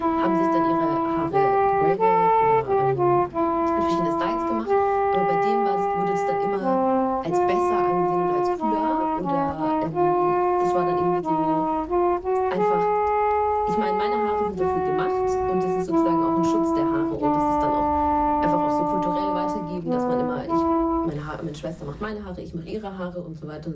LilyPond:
\new Staff \with { instrumentName = "saxophone" } { \time 4/4 \tempo 4 = 91 e'2 g'4 a'4 | g'8 f'8 e'2 g'4~ | g'2 c'4 f'4~ | f'4 dis'4 cis'8 dis'8 f'4~ |
f'4 dis'4 f'8 fis'8 gis'4~ | gis'2 fis'2 | e'2 d'2~ | d'2 b4 e'4 | }